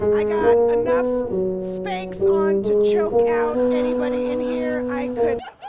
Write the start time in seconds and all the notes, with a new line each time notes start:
0.00 G#3
0.43 A#3
0.85 B3
1.30 F#3
2.19 G3
2.62 G#3
3.11 A#3
3.53 B3
5.16 A#3